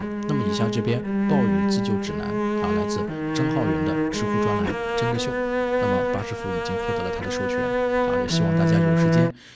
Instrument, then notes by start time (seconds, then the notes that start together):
cello
0.00 G#3
1.03 G3
2.06 G#3
3.08 D#3
4.13 G#3
4.70 A#3
5.15 B3
6.19 A#3
7.24 B3
8.29 E3